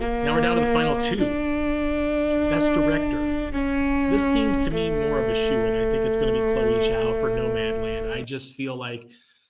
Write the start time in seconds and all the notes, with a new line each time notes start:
0.00 A#3
1.18 D4
3.52 C#4
4.71 A3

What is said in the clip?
now we're down to the final two. Best director. This seems to me more of a shoe in i think it's going to be chloe zhao for nomadland. I just feel like